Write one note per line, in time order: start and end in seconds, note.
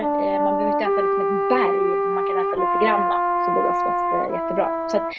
0.00 0.83 D4
0.83 2.55 G4
2.56 4.28 F4
4.28 5.13 E4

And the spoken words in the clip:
Eh, man behöver inte äta liksom ett berg, man kan äta lite granna så går det oftast eh, jättebra. Så